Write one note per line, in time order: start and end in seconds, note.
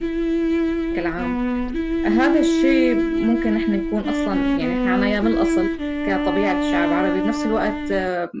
0.01 1.16 E4
1.16 1.74 B3
1.74 4.04 E4
4.04 4.31 D4
4.31 4.59 C#4
4.59 5.17 B3
5.21 5.78 E4
5.78 8.08 D4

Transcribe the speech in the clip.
عام. هذا الشيء ممكن نحن نكون أصلا يعني إحنا عنا من الأصل كطبيعة شعب عربي بنفس الوقت